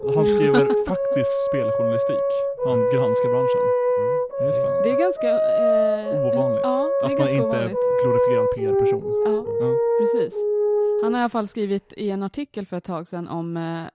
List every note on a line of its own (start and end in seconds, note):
0.00 0.86 G#4
0.87 2.58 C#5
2.58 4.29 B4
4.29 5.15 C#5
5.16 6.02 D#5
6.03 7.71 C#5
7.71 8.57 B4
8.57 9.00 G4
9.00 9.43 G#4
9.44 10.30 A#4
10.32 11.17 G#4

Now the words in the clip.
Han skriver faktisk speljournalistik. Han granskar branschen. Mm. Det är spännande. Det är ganska... Eh, Ovanligt. Ja, det är att man ganska inte ovanligt. är glorifierad PR-person. Ja, Ja. precis. Han har i alla fall skrivit i en artikel för ett tag sedan om eh,